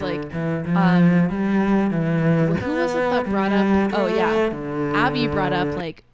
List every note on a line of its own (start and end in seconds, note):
0.00 0.31 D3
0.32 0.65 E3
0.65 1.29 F3
1.29 1.91 G3
1.91 2.55 E3
2.60 3.25 B3
3.25 3.89 G3
3.90 4.51 A3
4.51 5.80 D3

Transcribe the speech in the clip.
like um wh- who was it that brought up oh yeah abby brought up like